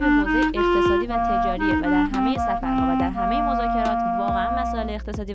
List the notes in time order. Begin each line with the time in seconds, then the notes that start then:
0.00 D4
0.24 D#4
0.53 F4
1.07 A#3
1.57 D#4
1.82 D4
2.09 C4
2.34 A#3
2.60 C4
3.13 A#3